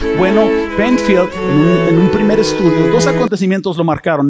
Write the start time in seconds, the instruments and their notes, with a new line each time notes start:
0.00 cello A3, viola C#4, violin E4 A4
0.62 cello G#3, viola E4
0.69 violin B4
1.30 cello F#3, viola F#4, violin A4 C#5
1.61 cello E3
1.98 cello D#3, violin B4
2.63 cello E3, viola E4, violin G#4
2.97 viola D#4